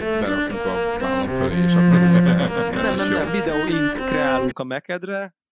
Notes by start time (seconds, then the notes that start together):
0.00 A3
0.26 D4
0.50 A#3
1.00 C4
1.27 C3
1.50 F3
2.47 A#3
2.76 C4
2.98 D4
3.24 A#3
3.50 D#4
3.71 D4
3.98 C4